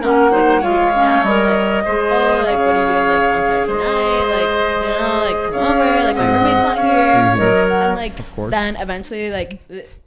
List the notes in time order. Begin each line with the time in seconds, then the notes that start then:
0.00 A#3 C#4 A#4 F#5
0.30 D#4 C5
0.60 G#3 F4 C#5 F5
0.94 C#4
1.22 G3 A#4 D#5
1.84 G#3 G#4 C5
2.44 C#3 C#5 F5
3.67 G#3 C5 D#5
5.51 C#4 C#5 F5
6.14 C4 D#5 F#5
6.74 C#4 C#5 F5
7.36 F#3 A#4 D#5
7.68 F#5